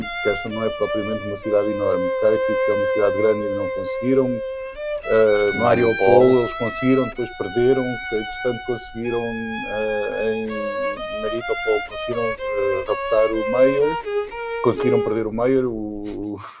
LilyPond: \new Staff \with { instrumentName = "violin" } { \time 4/4 \tempo 4 = 126 f''4 d''2 c''4~ | c''1~ | c''2 d''8 e''8 fis''4 | g''4 e''2 fis''4~ |
fis''2. gis''4~ | gis''2 cis''4 dis''4 | f''4 dis''8 cis''8 c''4 cis''4 | c''4 ais'8 gis'8 ais'4 gis'4 | }